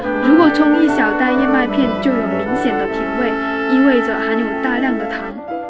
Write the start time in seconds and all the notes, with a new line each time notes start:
0.00 B3 D4 G4 B4
0.21 C4
0.45 D4 A4
0.85 F#4
1.24 B3 D5
1.46 A3
1.63 G3 B4 E5
2.04 C#4 A4
2.24 F#3
2.45 E3 D4 F#5
2.67 D3
2.87 A3 C#4 E5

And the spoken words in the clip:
如果冲一小袋燕麦片就有明显的甜味，意味着含有大量的糖。